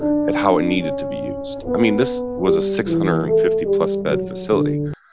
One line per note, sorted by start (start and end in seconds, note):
0.00 0.80 D4
0.80 1.62 C#4
1.66 2.43 B3
2.43 2.84 G3
2.86 3.27 E3
3.27 3.64 A3
3.64 4.05 G3
4.09 4.50 F#3
4.50 4.91 D3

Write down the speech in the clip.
at how it needed to be used. I mean, this was a 650 plus bed facility.